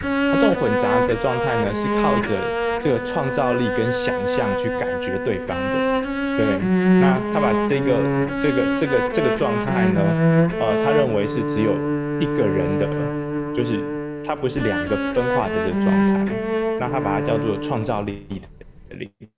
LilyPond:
\new Staff \with { instrumentName = "cello" } { \time 4/4 \tempo 4 = 107 cis'4 b4 ais4 gis4 | ais4 b2.~ | b4.~ b16 c'4 cis'4 fis16~ | fis8. gis4 cis4 cis'4 b16~ |
b16 a8 gis8 fis8 e4 a4 d16~ | d1~ | d2 d'8 cis'8 b8 a8 | g4 a4 d2 | }